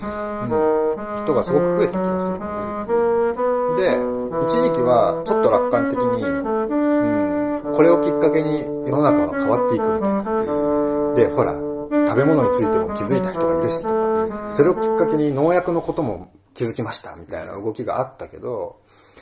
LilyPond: \new Staff \with { instrumentName = "bassoon" } { \time 4/4 \tempo 4 = 126 gis4 dis4 gis4 f4 | fis4 gis4 ais4 b4 | b,4 e2 a8 b8 | cis'8 b8 cis'8 a8 d'2 |
d2. d'8 cis'8 | b8 a8 g8 a8 d2~ | d4 d'8 cis'8 b8 a8 gis8 fis8 | e4 a4 gis4 a4 | }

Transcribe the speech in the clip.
うん。うん、人がすごく増えた気がするのね、うん。で一時期はちょっと楽観的に、うん、これをきっかけに世の中は変わっていくみたいな。うん。でほら食べ物についても気づいた人がいるしとか、うんそれをきっかけに農薬のことも気づきましたみたいな動きがあったけど